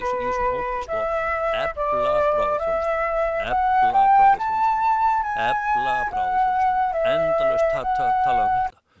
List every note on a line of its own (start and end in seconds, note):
0.00 0.86 B4
0.87 1.74 E5
1.75 2.58 D5
2.58 3.45 E5
3.48 3.91 F#5
3.92 4.36 G5
4.38 5.23 A5
5.23 6.09 G#5
6.11 6.92 F#5
6.92 7.79 E5
7.81 8.68 F#5